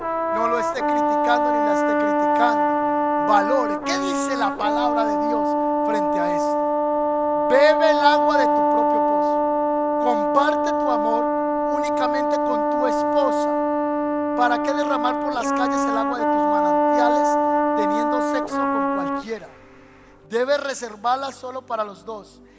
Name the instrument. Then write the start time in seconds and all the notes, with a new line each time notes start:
trombone
0.00 E4
0.78 D4
3.81 C#4
4.62 D4
15.40 C#4
16.17 D4
18.48 C#4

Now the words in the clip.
no lo esté criticando ni la esté criticando. Valore. ¿Qué dice la palabra de Dios frente a esto? Bebe el agua de tu propio pozo. Comparte tu amor únicamente con tu esposa. ¿Para qué derramar por las calles el agua de tus manantiales teniendo sexo con cualquiera? Debes reservarla solo para los dos.